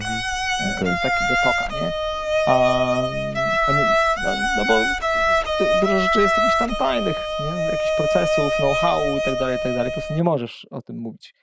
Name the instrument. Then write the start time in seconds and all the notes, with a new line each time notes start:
violin
0.00 F#5
0.85 F5
1.69 D#5
3.34 E5
4.16 F#5
5.01 E5
5.45 D#5
5.84 E5
6.69 D#5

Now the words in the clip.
Mhm. e, Okej. takiego toka, nie? A, a nie, no, no bo du- dużo rzeczy jest jakichś tam tajnych, nie? Jakichś procesów, know-how i tak dalej, i tak dalej. Po prostu nie możesz o tym mówić.